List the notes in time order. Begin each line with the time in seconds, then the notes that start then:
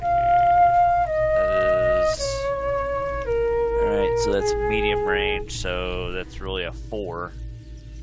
0.00 F5
1.06 D#5
2.17 C#5
3.25 A#4
4.36 G#4